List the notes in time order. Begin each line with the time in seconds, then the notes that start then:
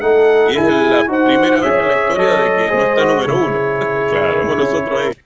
0.00 A3 D#4 A4 F#5
0.53 E4 G#4 G#5
1.07 D#4 F#4 C5 F#5
1.61 C#4 G#4 C#5 E5
2.15 F#3 A4 D#5
2.68 G#3 G#4 C5
2.98 F#4
3.22 C#3 E4 G#4 C#5
4.60 C#4
4.87 A#4